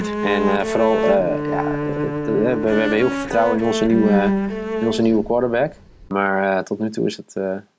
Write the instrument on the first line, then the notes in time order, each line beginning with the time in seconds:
cello
0.00 G#3
0.60 A3
1.18 D3
2.69 D4
2.98 C#4
3.29 B3
3.60 A3
3.91 G3
4.49 A3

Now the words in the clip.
niet. En eh, vooral, eh, ja, we, we hebben heel veel vertrouwen in onze nieuwe, in onze nieuwe quarterback. Maar tot nu toe is het,